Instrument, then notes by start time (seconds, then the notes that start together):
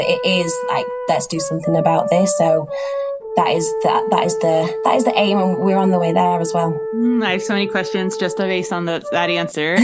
horn
0.00 B4
1.34 C#5
1.62 D5
2.67 C#5
3.21 A4
9.02 D5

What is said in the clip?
It is like, let's do something about this. So, that is that that is the that is the aim and we're on the way there as well mm, i have so many questions just based on the, that answer